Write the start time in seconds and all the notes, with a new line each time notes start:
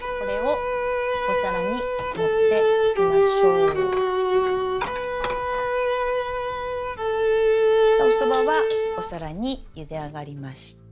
0.00 B4
2.16 A4
2.96 G4
3.75 F#4
4.86 B4
6.96 A4